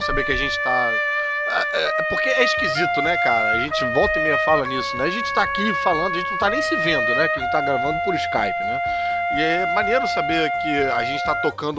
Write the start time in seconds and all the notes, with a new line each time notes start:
0.00 D5
1.84 D#5
2.74 F5
3.70 D#5
4.63 C#5
6.46 D#5
7.39 F5